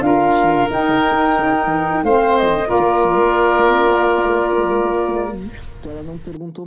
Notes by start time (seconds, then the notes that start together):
0.00 D4 F4 A#4 F5
0.70 D#4 G5
2.03 A3 C4 C5 F5
2.37 D#5
2.66 A#3 F4 A#4 D5